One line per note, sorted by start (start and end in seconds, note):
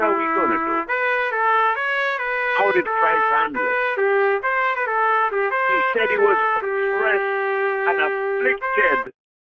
0.00 0.87 E4
0.87 1.31 B4
1.31 1.75 A4
1.75 2.18 C#5
2.18 2.84 B4
2.85 3.51 A4
3.55 3.97 B4
3.97 4.41 G4
4.43 4.75 C5
4.75 4.86 B4
4.86 5.30 A4
5.31 5.50 G4
5.50 5.94 C5
5.97 6.17 B4
6.17 6.62 A4
6.62 8.60 G4
8.61 9.05 C5